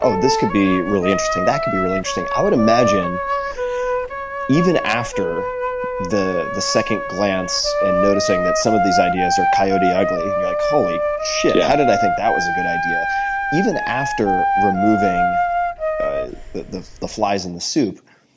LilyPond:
\new Staff \with { instrumentName = "flute" } { \time 4/4 \tempo 4 = 118 a'4 cis''4 dis''4 e''4 | cis''4 d''4 cis''4 b'4 | cis''2 b'2 | cis''2. d''4 |
dis''4 f''4 g''4 f''8 dis''8 | d''2 dis''4 f''4 | g''2. gis''4 | g''4 f''2 dis''4 | }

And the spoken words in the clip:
Oh, this could be really interesting. That could be really interesting." I would imagine, even after the the second glance and noticing that some of these ideas are coyote ugly, and you're like, "Holy shit! Yeah. How did I think that was a good idea?" Even after removing uh, the, the the flies in the soup,